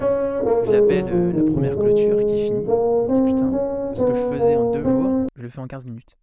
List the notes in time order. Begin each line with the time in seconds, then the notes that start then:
0.00 C#4
0.45 A#3
0.66 G#3
0.89 F#3
1.10 F3
1.32 D#3
1.54 C#3
1.76 G#3
2.67 A#3
3.08 C4
3.51 C#4
3.97 B3
4.38 A#3
4.84 C4